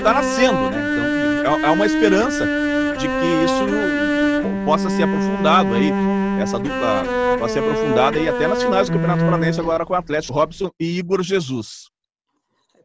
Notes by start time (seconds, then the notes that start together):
0.00 C4
0.73 D4
1.45 D#4
2.23 D4
2.95 C4
3.68 D4
4.42 G3
6.68 C4
7.05 B3
7.38 A3
8.15 B3
8.87 E3